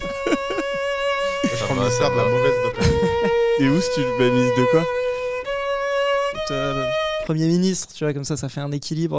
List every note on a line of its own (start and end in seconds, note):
0.00 1.80 C#5
1.82 2.73 B4
2.74 3.62 A#4
3.62 5.44 B4
5.45 6.34 C#5
6.34 7.25 D#5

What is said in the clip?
Moi, je Ça prends le va, ministère ça de la va. mauvaise dopamine. Et où si tu le mise de quoi? Peut-être euh, Premier ministre, tu vois, comme ça, ça fait un équilibre.